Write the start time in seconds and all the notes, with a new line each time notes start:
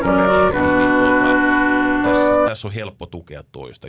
0.00 F#3 C#4 A#4 D5
0.26 F#4
0.51 B2 D4 F#4 B4
2.02 B3 D5